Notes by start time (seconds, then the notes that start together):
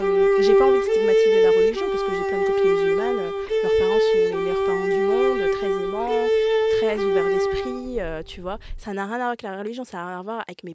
0.00 G4
0.87 A4
1.74 G4
3.49 A4
4.32 G4
6.07 A4
6.96 G4